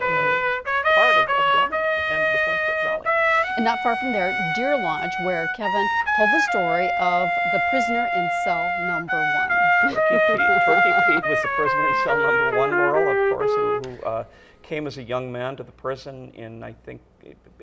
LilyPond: \new Staff \with { instrumentName = "trumpet" } { \time 4/4 \tempo 4 = 139 b'4. cis''8 dis''4 cis''4 | dis''2. e''4 | fis''1~ | fis''4 ais''4 gis''4 f''4~ |
f''1~ | f''4 fis''4 f''4 dis''4 | f''2 dis''8 cis''8 c''4 | ais'4 gis'8 f'8 g'4 gis'4 | }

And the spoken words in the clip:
Mm-hmm. part of, of Drummond and the Flint Creek Valley. And not far from there, Deer Lodge, where Kevin told the story of the prisoner in cell number one. Turkey Pete. Turkey Pete was the prisoner in cell number one, Laurel, of course, who, who uh, came as a young man to the prison in, I think,